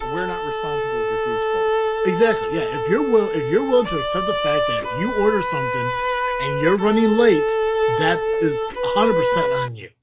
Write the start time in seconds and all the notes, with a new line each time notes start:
0.00 A4
3.84 D5
4.83 B4
6.77 A4
8.75 B4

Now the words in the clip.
We're not responsible if your food's cold." Exactly. Yeah. If you're will, if you're willing to accept the fact that if you order something and you're running late, that is 100% on you.